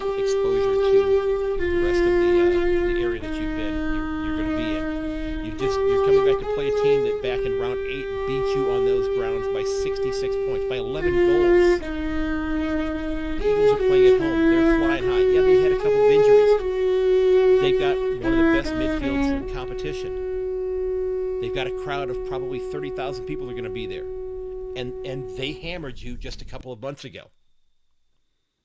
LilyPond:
\new Staff \with { instrumentName = "viola" } { \time 4/4 \tempo 4 = 75 g'2 f'2 | dis'2. g'4 | gis'4 g'2.~ | g'4.~ g'16 f'4 dis'4~ dis'16~ |
dis'8. gis'8 fis'8 e'4 fis'4 gis'16~ | gis'8. fis'2 e'8 dis'8 cis'16~ | cis'16 fis'2.~ fis'8.~ | fis'1 | }